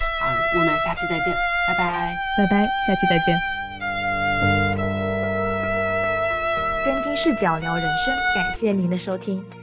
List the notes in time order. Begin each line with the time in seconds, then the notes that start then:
0.00 E5
0.96 F5
1.93 G5
3.80 F5
4.77 E5
7.61 F#5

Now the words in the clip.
啊。我们下期再见，拜拜，拜拜，下期再见。跟金视角聊人生，感谢您的收听，